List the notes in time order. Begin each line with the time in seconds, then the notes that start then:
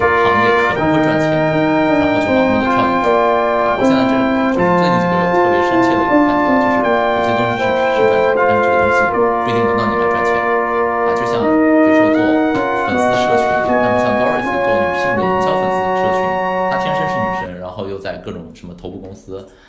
0.00 A#3 F4 A#4 D5
0.75 D#3 D#4 G5
1.52 D#4
1.88 D4
2.26 C4 C5
2.64 F4
3.02 A#3 D5
3.79 C4 E4 C5
4.56 F3 F4 A5
5.31 F4
5.70 E4
6.07 D4 D5
6.47 C4
6.83 A#3 G5
7.58 E4 C5
7.95 A3
8.36 F4 F5
9.09 A#3 A#4 D5
11.41 D#4 D#5
12.14 F#5
12.53 C#4 F4
12.90 B3 F#4 D#5
13.28 A#3
13.67 B3 G#5
14.43 C#4 F4 C#5
15.16 F#3 F#4 A#5